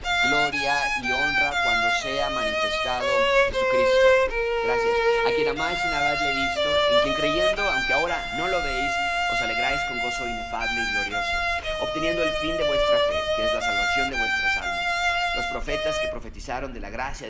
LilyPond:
\new Staff \with { instrumentName = "violin" } { \time 4/4 \tempo 4 = 119 f''4 gis''4 g''4 f''4 | dis''2 cis''4 c''4~ | c''8 ais'2~ ais'8 f''4~ | f''4 d''4 dis''4 g''4 |
f''1~ | f''4 g''4 f''4 dis''4~ | dis''4 d''4 dis''4 f''4 | g''4 f''2 dis''4 | }